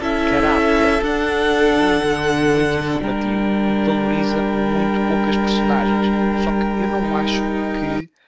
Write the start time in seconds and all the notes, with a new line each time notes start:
0.00 C#4 E4 A4 E5
1.01 D4 F#5
2.03 D3
3.01 G3 A#4 G5
7.02 D#4